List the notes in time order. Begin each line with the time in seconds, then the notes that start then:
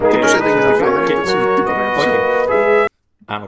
0.00 G#3 B3 D#4 G#4
0.19 C#4 A#4
0.38 D#4 G#4 B4
0.81 A#3 C#4 F#4 C#5
1.05 G#4
1.23 F#3 F#4 A#4
1.65 B3 B4 D#5
2.08 A#3
2.47 G#3 G#4 E5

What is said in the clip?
Τι το setting είναι αυτό, δεν είπε τίποτα για το Όχι. setting. Άνω